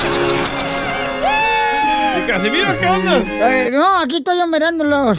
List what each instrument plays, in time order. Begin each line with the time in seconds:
0.00 cello C#3, viola F4, violin G#4 C#5
0.47 cello C#4, viola G#4, violin C#5 F5
0.92 cello C4
1.40 cello A#3, viola A#4, violin F#5
1.84 cello C4, viola D#4, violin D#5 G#5
2.27 cello C#4, viola G#4, violin C#5 F5
2.79 cello F#3, viola F#4, violin A#5
3.01 viola F4
3.22 cello G#3, viola D#4, violin C5 G#5